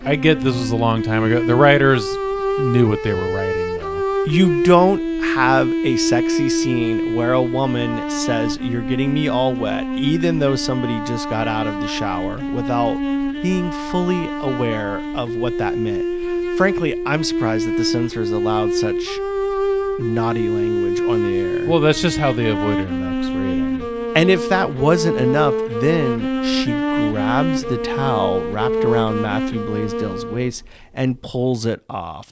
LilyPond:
\new Staff \with { instrumentName = "viola" } { \time 4/4 \tempo 4 = 63 c'4 e'4 g'4 a'4 | g'8 f'8 e'2. | d'4 c'2 d'4~ | d'4 cis'4 d'2 |
f'2 e'4 f'4 | g'4 f'2 dis'8 d'8 | c'4 ais4 a4 ais8 c'8 | d'8 c'8 ais4 a8 ais16 c'16 ais4 | }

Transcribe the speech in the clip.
I get this was a long time ago. The writers knew what they were writing, though. you don't have a sexy scene where a woman says you're getting me all wet even though somebody just got out of the shower without being fully aware of what that meant frankly i'm surprised that the censors allowed such naughty language on the air. Well, that's just how they avoided an X rating. And if that wasn't enough, then she grabs the towel wrapped around Matthew Blaisdel's waist and pulls it off.